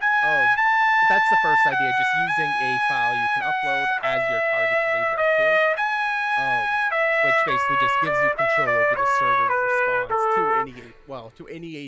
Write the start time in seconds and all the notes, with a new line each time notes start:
0.00 G#5
0.56 A5
1.71 F#5
2.27 G#5
3.41 F#5
4.02 E5
5.17 D#5
5.77 G#5
6.91 E5
7.47 C#5
8.05 D5
8.37 E5
8.66 D5
8.96 C#5
9.48 B4
10.10 A4